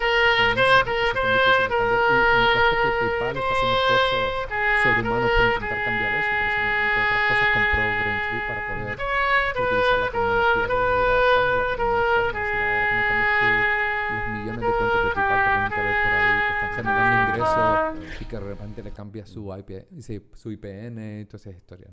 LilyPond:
\new Staff \with { instrumentName = "oboe" } { \time 4/4 \tempo 4 = 107 ais'4 c''8 ais'8 c''4 ais'4~ | ais'2 c''2 | gis'4 ais'4 gis'2~ | gis'1 |
cis''4 b'4 ais'4 b'4~ | b'4 ais'4 gis'2~ | gis'2 ais'4 g'4 | gis'2 g'4 dis'4 | }